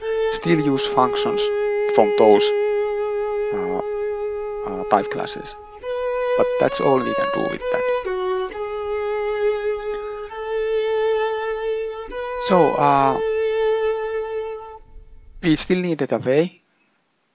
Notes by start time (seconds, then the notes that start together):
0.00 A4
0.42 G#4
5.82 B4
6.68 C#5
7.60 B4
8.05 F#4
8.52 G#4
10.29 A4
12.11 B4
12.98 A4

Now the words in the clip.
still use functions from those uh, uh, type classes. But that's all we can do with that. So uh, we still needed a way